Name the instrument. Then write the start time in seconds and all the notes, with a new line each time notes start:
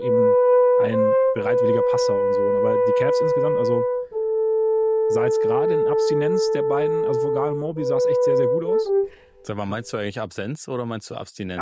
horn
0.00 B4
0.90 C5
1.35 B4
4.11 A4
7.75 B4
8.64 A4
8.85 G4